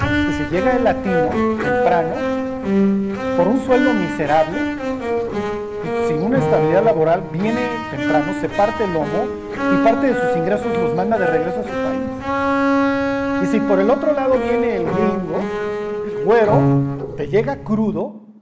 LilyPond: \new Staff \with { instrumentName = "double bass" } { \time 4/4 \tempo 4 = 113 d'4 c'4 b8 a8 b4 | c'4 g4 c'4 d'4 | dis'8 d'8 c'8 ais8 gis4 ais4 | dis2 dis'4 d'4 |
dis'4 gis4 cis'4 b4 | ais4 b4 c'4 cis'4~ | cis'2. ais4 | fis4 gis2 cis4 | }